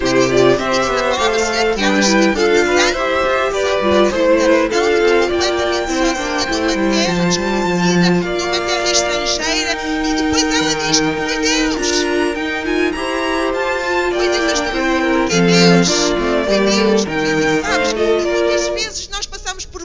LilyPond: <<
  \new Staff \with { instrumentName = "violin" } { \time 4/4 \tempo 4 = 102 c''8 d''8 e''4 f''4 g''4 | f''4 e''4 d''4 c''4 | f''4 g''2. | a''2 f''2 |
g''1 | ais''4 g''8 gis''8 ais''4 a''4 | g''2 f''4 d''4~ | d''4 g''4 f''8 dis''8 d''4 | }
  \new Staff \with { instrumentName = "violin" } { \time 4/4 g'4 c''2 b'4 | a'8 b'8 c''4 b'4 c''8 b'8 | a'4 d''4 c''2~ | c''2 d''2 |
ais'1~ | ais'2 c''2 | d''4 c''8 ais'8 a'4 f'4 | g'8 a'8 ais'4 c''8 a'8 ais'4 | }
  \new Staff \with { instrumentName = "viola" } { \time 4/4 e'8 f'8 g'4 a'4 d'8 e'8 | f'4 g'4. f'8 e'4 | f'2 e'8 d'8 e'4 | f'1 |
dis'1 | f'4 dis'8 f'8 g'4. f'8~ | f'8 e'16 d'16 e'4 c'4 d'8 c'8 | ais4 dis'4. f'4. | }
  \new Staff \with { instrumentName = "cello" } { \time 4/4 c4 c'8 b8 a4 g4 | d'4 e'8 f'8 g'8 g8 a4 | d'8 c'8 ais4 c'8 ais8 a8 g8 | f8 g8 f4 ais2 |
dis'2 dis4 dis'4 | d'4 dis'4 e'4 f'4 | ais4 c'4 f4 ais8 a8 | g4 dis4 a4 ais4 | }
>>